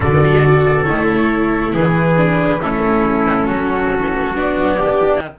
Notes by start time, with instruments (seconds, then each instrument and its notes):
0.00 double bass D3, viola F#4, trumpet A4, flute D5
0.84 double bass A3, viola E4, flute C#5
1.73 double bass E3, trumpet G#4, flute B4
2.16 viola D4
2.61 double bass A3, viola C#4, trumpet E4, flute A4
3.46 double bass F#3, trumpet F#4
4.34 double bass B3, viola D4, flute D5
4.77 trumpet D4, viola G4